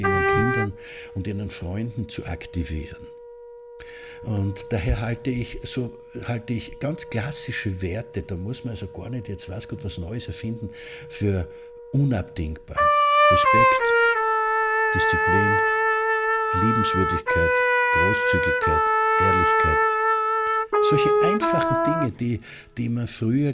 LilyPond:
\new Staff \with { instrumentName = "trumpet" } { \time 4/4 \tempo 4 = 87 g'4 ais'2.~ | ais'1~ | ais'1~ | ais'1~ |
ais'2~ ais'8 d''4 c''8 | ais'8 a'2.~ a'8~ | a'4 b'2 a'4~ | a'2 gis'4 e'4 | }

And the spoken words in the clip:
in ihren Kindern und in ihren Freunden zu aktivieren. Und daher halte ich so, halte ich ganz klassische Werte, da muss man also gar nicht jetzt was Gott was Neues erfinden, für unabdingbar. Respekt, Disziplin, Liebenswürdigkeit, Großzügigkeit, Ehrlichkeit. Solche einfachen Dinge, die, die man früher,